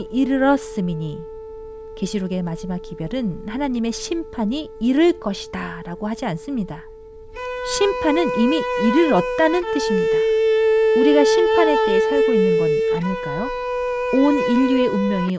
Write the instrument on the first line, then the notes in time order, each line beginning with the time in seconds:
violin
0.00 A4
7.36 B4
9.61 A4
13.01 B4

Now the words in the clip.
이르렀음이니 계시록의 마지막 기별은 하나님의 심판이 이를 것이다 라고 하지 않습니다. 심판은 이미 이르렀다는 뜻입니다. 우리가 심판의 때에 살고 있는 건 아닐까요? 온 인류의 운명이